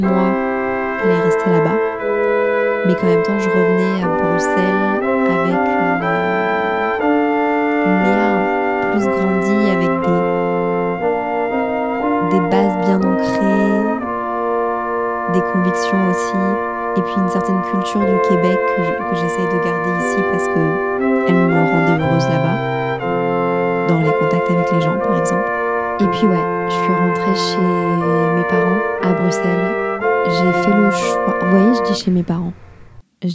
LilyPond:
<<
  \new Staff \with { instrumentName = "trumpet" } { \time 4/4 \tempo 4 = 60 c''2 b'4 c''4 | d''4 e''8 f''8 g''4 f''4~ | f''4 e''4 f''2~ | f''4 dis''4 d''2~ |
d''2 c''4 d''4~ | d''4 e''8 f''8 g''4 f''4~ | f''4 d''4 c''2 | d''4 e''4 f''4 d''4 | }
  \new Staff \with { instrumentName = "horn" } { \time 4/4 g'4 a'4 b'4 a'4 | g'2 a'2 | g'2 a'4 ais'4~ | ais'4. a'8 ais'2~ |
ais'2 c''4 ais'4 | g'2 c''8 ais'8 a'4 | c''4. ais'8 a'2 | ais'2 c''4. ais'8 | }
  \new Staff \with { instrumentName = "trombone" } { \time 4/4 e'1 | d'4 c'8 d'8 e'4 d'4~ | d'4 c'2 d'8 dis'8 | f'8 d'8 dis'4 f'2~ |
f'1~ | f'4 c'8 d'8 e'4 c'4 | f'1~ | f'4 g'4 f'2 | }
  \new Staff \with { instrumentName = "tuba" } { \time 4/4 c'4 a4 gis4 a4 | b4 c'4 cis'4 d'4 | b4 c'4 f4 ais8 c'8 | d'8 ais8 c'4 ais2~ |
ais2 a4 ais4 | b4 c'4 c4 f4 | a4 ais4 f2 | ais8 a8 g4 a8 f8 ais4 | }
>>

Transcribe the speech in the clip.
moi allait rester là-bas, mais qu'en même temps, je revenais à Bruxelles avec une, euh, une Léa plus grandie, avec des, des bases bien ancrées, des convictions aussi, et puis une certaine culture du Québec que j'essaye de garder ici parce que elle me rendait heureuse là-bas, dans les contacts avec les gens par exemple. Et puis ouais, je suis rentrée chez mes parents à Bruxelles. J'ai fait le choix. Vous voyez, je dis chez mes parents. Je